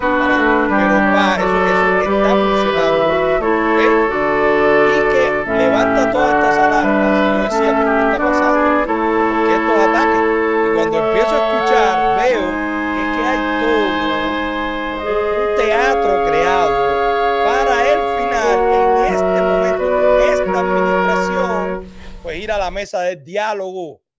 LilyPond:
<<
  \new Staff \with { instrumentName = "flute" } { \time 4/4 \tempo 4 = 88 b'4. cis''8 d''2 | e''4 cis''4 d''2 | e''4 fis''4 e''2 | d''4 cis''2. |
e''4 fis''4 gis''2~ | gis''2 dis''4 f''4~ | f''2. fis''4 | e''4 d''4 cis''2 | }
  \new Staff \with { instrumentName = "oboe" } { \time 4/4 fis'4 g'4 a'4 b'4~ | b'4 a'2.~ | a'8 g'8 fis'4 b'4 a'8 g'8 | fis'8 gis'8 a'2. |
cis''2 c''2~ | c''2. cis''4~ | cis''1 | ais'4 b'4 ais'2 | }
  \new Staff \with { instrumentName = "clarinet" } { \time 4/4 d'2 fis'4 g'4~ | g'8 fis'8 e'4 fis'2 | cis'4 d'2 cis'4 | d'4 e'2. |
a'2 dis'2~ | dis'2 gis'2~ | gis'2. fis'4~ | fis'1 | }
  \new Staff \with { instrumentName = "bassoon" } { \time 4/4 b8 a8 g4 fis4 g4 | e4 a4 d2 | a,4 d4 g4 a4 | b4 a2.~ |
a2 gis2~ | gis2. cis'4~ | cis'2. ais4 | fis4 b4 fis2 | }
>>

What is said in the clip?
para, pero va, eso, eso está funcionando, ¿ok? Y que levanta todas estas alarmas. Y yo decía, pero ¿qué está pasando? ¿Pero por qué estos ataques? Y cuando empiezo a escuchar, veo que es que hay todo un, teatro creado para el final, en este momento, con esta administración, pues ir a la mesa del diálogo.